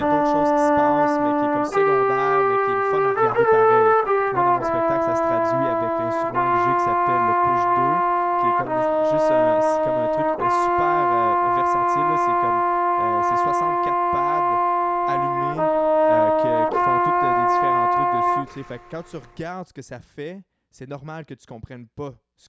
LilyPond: \new Staff \with { instrumentName = "trombone" } { \time 4/4 \tempo 4 = 104 d'2. g'4~ | g'4. a'16 ais'16 a'4 g'8 f'8 | e'2. f'4~ | f'2. dis'4~ |
dis'2 f'2~ | f'1~ | f'2. dis'4~ | dis'4 f'2. | }